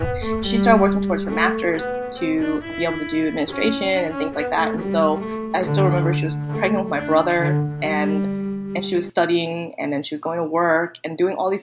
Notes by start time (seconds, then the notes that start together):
0.01 B3
0.21 A3
0.42 G3
1.30 A3
1.76 B3
2.16 C4
2.41 D4
2.61 E4
3.51 C#4
3.93 D4
4.11 C#4
4.33 B3
4.56 A3
4.81 G3
5.20 A3
5.66 D3
6.53 A3
6.96 D4
7.39 D3
7.82 G3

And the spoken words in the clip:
And she started working towards her master's to be able to do administration and things like that. And so I still remember she was pregnant with my brother, and and she was studying, and then she was going to work and doing all these